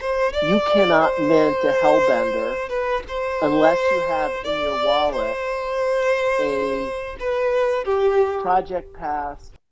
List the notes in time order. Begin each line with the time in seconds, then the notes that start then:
0.00 C5
0.33 D5
1.00 C5
2.69 B4
3.08 C5
4.43 D5
5.12 C5
7.19 B4
7.84 G4